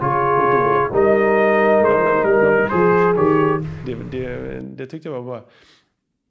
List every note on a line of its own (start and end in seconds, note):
0.00 0.90 C#3
0.00 0.90 F4
0.00 0.91 G#4
0.00 0.90 C#5
0.91 1.80 G3
0.91 2.70 D#4
0.91 2.70 A#4
0.91 1.84 D#5
1.80 2.23 G#3
1.80 2.24 C5
2.23 2.68 G3
2.23 2.68 A#4
2.68 3.16 F3
2.68 3.15 G#4
2.68 3.60 G#4
2.68 3.13 C5
3.16 3.61 D#3
3.16 3.61 G4
3.16 3.61 C#5